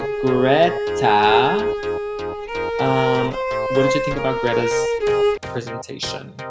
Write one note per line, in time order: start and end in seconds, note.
0.00 2.47 G#4
2.47 3.30 A#4
3.32 4.16 C5
4.16 5.00 A#4
5.00 5.37 G#4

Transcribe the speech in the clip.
Greta. Um, what did you think about Greta's presentation